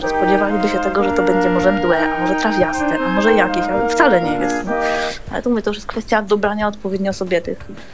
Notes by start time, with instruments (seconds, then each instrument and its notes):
0.00 bassoon D#3, clarinet D#4, oboe G4, flute G5
0.47 bassoon G#3, oboe C5, flute F5
0.97 bassoon A#3, clarinet D4, oboe A#4
1.88 clarinet D#4, bassoon D#4, flute G5
2.72 bassoon D4, oboe C5
2.97 bassoon C4, flute G#5
3.24 bassoon A#3, flute G5
3.47 bassoon G#3, flute F5
3.68 bassoon A#3, oboe A#4
4.19 bassoon A#2, clarinet D4
4.39 oboe G#4
4.65 bassoon D#3, clarinet A#3, oboe G4, flute D#5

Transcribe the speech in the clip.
że spodziewaliby się tego, że to będzie może mdłe, a może trawiaste, a może jakieś, ale wcale nie jest. No. Ale tu mówię, to już jest kwestia dobrania odpowiednio sobie tych,